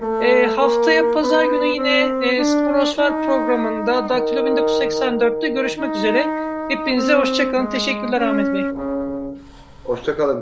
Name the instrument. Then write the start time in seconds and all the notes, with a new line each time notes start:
bassoon
0.00 A3
0.58 A#3
1.20 B3
1.76 C4
2.36 D4
2.95 D#4
4.13 D#3
5.75 D#4
6.95 C4
7.56 G#3
8.14 C#4
8.74 C#3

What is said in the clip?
E, haftaya pazar günü yine e, Sporosfer programında Daktilo 1984'te görüşmek üzere. Hepinize hoşçakalın. Teşekkürler Ahmet Bey. Hoşçakalın.